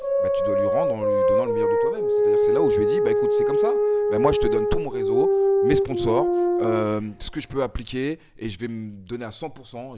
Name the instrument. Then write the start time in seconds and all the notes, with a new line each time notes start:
horn
0.00 C#5
0.99 C5
1.45 A#4
1.94 G#4
4.90 G4
5.89 F4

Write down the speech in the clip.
bah, tu dois lui rendre en lui donnant le meilleur de toi-même. C'est-à-dire que c'est là où je lui ai dit, bah, écoute, c'est comme ça. Bah, moi, je te donne tout mon réseau, mes sponsors, euh, ce que je peux appliquer et je vais me donner à 100%.